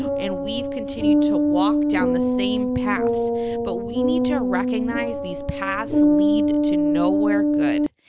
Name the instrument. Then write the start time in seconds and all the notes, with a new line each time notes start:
tuba
0.00 C#4
0.99 D4
1.98 B3
2.96 A#3
3.94 B3
4.91 C#4
5.92 D4